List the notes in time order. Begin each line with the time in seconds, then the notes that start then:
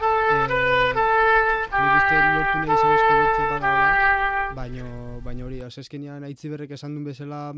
0.00 A4
0.49 B4
0.94 A4
1.71 G4
2.67 A4
3.61 G4